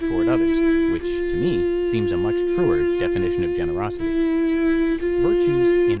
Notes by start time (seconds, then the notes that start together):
0.00 E4
1.00 F4
3.99 E4
5.00 F4